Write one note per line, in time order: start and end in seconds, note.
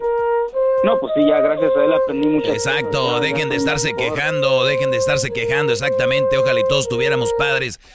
0.00 0.51 A#4
0.53 1.05 C5
1.06 1.56 D#5
1.56 2.09 C5
2.09 4.20 A#4
4.22 5.27 C5
5.28 5.79 A#4
5.79 6.83 C5
6.83 7.62 A#4